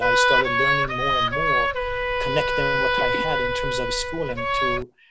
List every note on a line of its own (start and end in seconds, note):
0.01 0.43 B4
0.43 0.87 C#5
0.88 1.31 D#5
1.31 1.74 C#5
1.74 4.36 B4
4.36 4.79 C#5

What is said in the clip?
I started learning more and more, connecting what I had in terms of schooling to